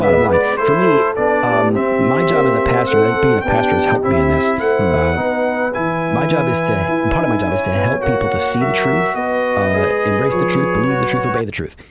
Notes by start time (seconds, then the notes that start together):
0.00 G#3 B3 B4 E5
0.32 D5
0.57 A3 E4 A4 C5
1.15 B3 D4 D5
1.46 G4
1.73 C4 E5
2.32 A#3
2.86 A3 A4 F#5
3.41 B3 D4 G4 G5
4.02 C4 E4 E5
4.59 A3 C5 F#5
5.15 B3 D#4 B4
5.73 E3 E4 G#5
6.88 E4
7.17 D#4
7.46 C#4 C#5
7.73 B3
8.00 A#3 F#4 F#5
8.56 F#3 A#4 E5
9.14 B3 B4 D#5
9.71 G#3 G#4
10.30 F3 C#5
10.86 F#3 F#4